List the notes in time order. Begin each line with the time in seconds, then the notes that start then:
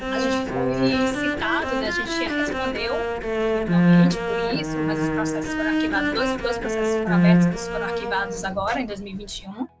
0.00 C4
0.49 C3
0.92 C4
1.14 D4
1.40 E4
1.63 C4
1.86 F4
2.07 E4
2.28 D4
2.52 C4
2.76 A#3
3.21 A3
3.68 F3
4.11 A#3
4.54 D#3
5.45 D#4
5.93 D4
6.16 C4
6.39 A#3
6.63 A3
7.07 F3
7.52 A#3